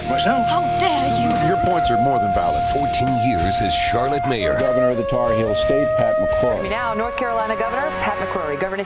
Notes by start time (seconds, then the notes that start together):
0.00 F5
4.37 D#5
4.92 C#5
5.45 D#5
6.56 C#5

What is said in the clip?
myself. How dare you! Your points are more than valid. 14 years as Charlotte Mayor. Governor of the Tar Heel State, Pat McCrory. Me Now, North Carolina Governor Pat McCrory. Governor,